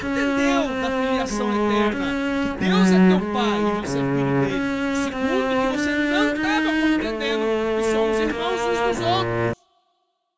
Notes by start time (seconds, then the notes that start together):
0.01 C#4
0.64 C4
1.29 G#3
1.92 C#4
2.59 F#3
3.19 G#3
3.86 C#3
4.49 C#4
5.12 C4
5.74 D4
6.36 D#4
7.02 A3
8.31 A#3
8.97 A#2